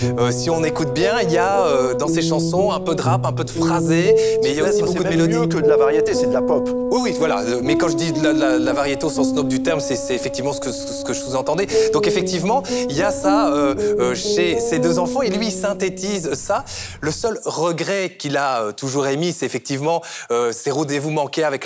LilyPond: \new Staff \with { instrumentName = "tuba" } { \time 4/4 \tempo 4 = 118 b,4 b4 ais4 b4 | e4 fis4 b,4 e4 | a4 gis8 fis8 e4 a4 | b2. e'4 |
dis'4 cis'4 c'4 cis'4~ | cis'2. a8 gis8 | fis4 b8 cis'8 d'4 gis8 fis8 | gis8 ais8 b4 fis2 | }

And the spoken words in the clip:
Euh, si on écoute bien, il y a euh, dans ses chansons un peu de rap, un peu de phrasé, mais il y a aussi beaucoup c'est de mélodies. mieux que de la variété, c'est de la pop. Oui, oui, voilà. Euh, Mais quand je dis de la, de la- de la variété au sens noble du terme, c'est c'est effectivement ce que, ce que je sous-entendais. Donc effectivement, il y a ça euh, chez ces deux enfants et lui, il synthétise ça. Le seul regret qu'il a euh, toujours émis, c'est effectivement euh, ses rendez-vous manqués avec